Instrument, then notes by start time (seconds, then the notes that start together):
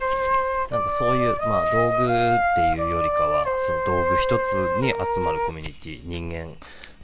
flute
0.00 C5
0.70 D5
1.39 D#5
2.07 F5
2.77 D5
3.44 C5
4.81 A#4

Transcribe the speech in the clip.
なんかそういう、まあ道具っていうよりかは、その道具一つに集まるコミュニティ、人間